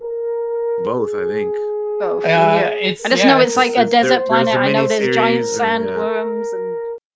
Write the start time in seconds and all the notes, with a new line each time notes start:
0.00 A#4
0.96 G#4
2.99 A#4
3.99 C5
4.99 A#4